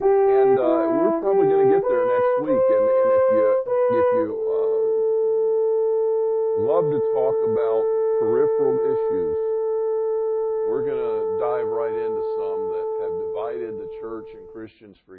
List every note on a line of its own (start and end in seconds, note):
0.00 0.62 G4
0.62 1.22 E4
1.22 1.83 G4
1.83 2.44 B4
2.46 3.66 C5
3.66 4.27 B4
4.29 14.67 A4